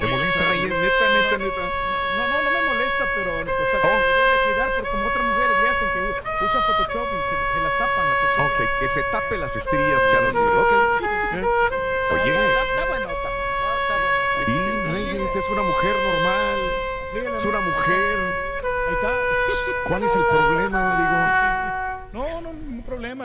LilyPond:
\new Staff \with { instrumentName = "oboe" } { \time 4/4 \tempo 4 = 87 cis''4 c''4 cis''2~ | cis''4 c''2 cis''4~ | cis''4 dis''4 cis''2~ | cis''2 c''4 ais'4 |
gis'8 ais'8 c''2 cis''4~ | cis''2 c''2~ | c''4 cis''2 b'4~ | b'4 ais'4 fis'2 | }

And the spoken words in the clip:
¿Te molesta, Reyes? Neta, neta, neta. No, no, no me molesta, pero o sea, Oh. debería de cuidar por como otras mujeres le hacen que usan Photoshop y se, se las tapan las estrías. Ok, que se tape las estrías, Carol G. Ok. No, Oye, Está, pa, está, está buenota. y Reyes es una mujer normal. Es una mujer. Ahí está. ¿Cuál es el problema? Digo, Sí, sí. No, no, ningún problema.